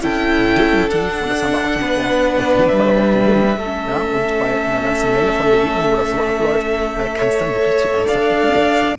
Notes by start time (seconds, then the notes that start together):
0.00 C#4 E4 A4 G5
0.89 D4 F#5
1.80 B3 B4
2.67 G3 E5
3.57 A3 A4
3.64 C#4
7.17 A4 C#5
8.07 D4 D5 F5